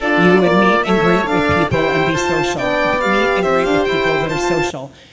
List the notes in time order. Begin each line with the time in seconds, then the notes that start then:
0.00 D4 F4 A4 D5
0.42 A#3 D5
0.82 A3 A4 C#5 E5
1.26 D4 D5 F5
1.69 E4 G4 C5 G5
2.13 F4 A5
2.57 B3 D4 D5 G5
3.00 G4 F5
3.42 C4 C5 E5
3.64 D4 F5
3.84 E4 G5
4.28 F4 A5